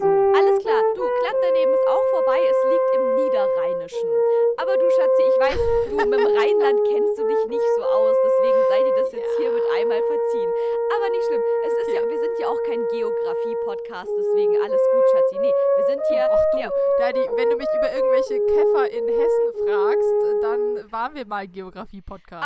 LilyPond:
\new Staff \with { instrumentName = "horn" } { \time 4/4 \tempo 4 = 92 g'4 a'8 b'8 c''2~ | c''2 ais'4 c''4~ | c''8 ais'8 gis'2 a'8 ais'8 | c''2 ais'2~ |
ais'1~ | ais'4. gis'4 c''4 cis''8~ | cis''8 dis''4 cis''8. c''16 ais'8 dis''8 c''8 | gis'4 ais'4 gis'2 | }